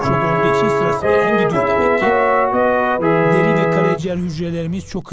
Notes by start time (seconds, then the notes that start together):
0.00 C#3 E4 G#4 C#5
1.00 G#3 G#4 C5 D#5
1.27 A#4
1.51 C#4 E4 G#4 E5
1.78 B3
2.01 A#3 F#4 C#5
2.52 B3 B4 D#5
2.98 E3 G#4 E5